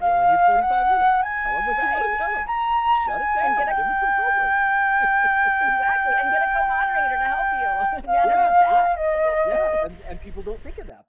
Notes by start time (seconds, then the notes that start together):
0.00 F5
0.61 F#5
1.22 G#5
2.46 A#5
3.07 G#5
3.69 G5
8.06 F5
8.96 D#5